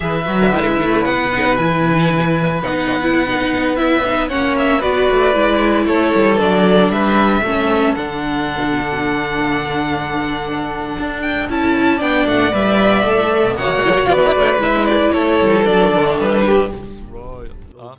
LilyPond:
<<
  \new Staff \with { instrumentName = "violin" } { \time 4/4 \tempo 4 = 115 e''2 fis''4 gis''4~ | gis''4 fis''2~ fis''16 e''8.~ | e''16 fis''8 e''8 d''2 cis''8.~ | cis''16 d''4 e''2 fis''8.~ |
fis''1~ | fis''4. g''8 a''4 g''8 fis''8 | e''2 fis''4 d''4 | e''8 d''8 cis''4 d''4 b'4 | }
  \new Staff \with { instrumentName = "violin" } { \time 4/4 b'1~ | b'1~ | b'16 cis''4 b'2 a'8.~ | a'4~ a'16 b'4 a'4.~ a'16~ |
a'1~ | a'2. d''4~ | d''2 cis''4 b'4~ | b'4 a'2~ a'8 g'8 | }
  \new Staff \with { instrumentName = "viola" } { \time 4/4 gis'8 fis'8 e'4. dis'8 e'4~ | e'4 dis'8. e'8 dis'4 e'8 dis'16~ | dis'16 cis'4 fis'4 e'4.~ e'16~ | e'16 d'2 cis'4 d'8.~ |
d'1~ | d'2 e'4 d'4 | b'4 a'4 fis'2 | e'2 d'2 | }
  \new Staff \with { instrumentName = "cello" } { \time 4/4 e8 fis8 gis8 a8 b4 e4~ | e4 b2.~ | b16 ais4 b8 a8 gis4 a8 g16~ | g16 fis4 g4 a4 d8.~ |
d1~ | d4 d'4 cis'4 b8 a8 | g4 a4 ais4 b8 a8 | gis4 a8 g8 fis8 d8 g4 | }
>>